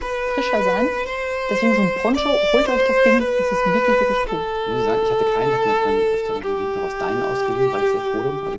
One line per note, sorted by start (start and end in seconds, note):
0.00 1.06 B4
1.06 2.13 C5
2.14 2.65 D5
2.65 3.19 C5
3.19 4.26 B4
4.27 6.41 A4
6.42 8.56 G4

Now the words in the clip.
frischer sein. Deswegen so ein Poncho, holt euch das Ding, es ist wirklich, wirklich cool. Muss ich sagen, ich hatte keinen, habe mir dann öfter hinten raus deinen ausgeliehen, war ich sehr froh drum. Also